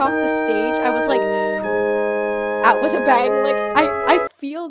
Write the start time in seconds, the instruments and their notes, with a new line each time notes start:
0.00 trombone D#4, tuba D#4, horn A#4, trumpet G5
1.08 tuba G3, trumpet A#5
1.62 tuba G#3, horn C5, trumpet G#5
3.22 trombone G#4, trumpet D#5
3.75 tuba C#4, horn C#5, trumpet E5
4.02 horn B4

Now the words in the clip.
off the stage, I was like out with a bang. Like I I feel